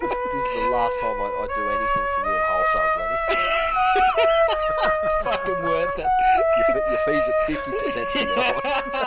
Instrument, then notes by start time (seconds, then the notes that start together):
flute
0.00 B4
1.48 C#5
2.23 D#5
2.97 E5
3.73 F#5
4.14 E5
4.48 D#5
5.23 C#5
6.01 F#5
6.37 E5
6.74 D#5
7.52 C#5